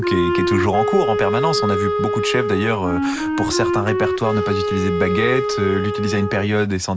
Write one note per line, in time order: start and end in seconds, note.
0.00 0.69 F4
0.69 2.79 G#4
2.81 3.15 C#4
3.15 3.49 D#4
3.49 3.82 F4
3.82 4.17 F#4
4.21 6.47 G#4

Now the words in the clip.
qui est, qui est, toujours en cours, en permanence. On a vu beaucoup de chefs d'ailleurs, euh, pour certains répertoires, ne pas utiliser de baguette, euh, l'utiliser à une période et s'en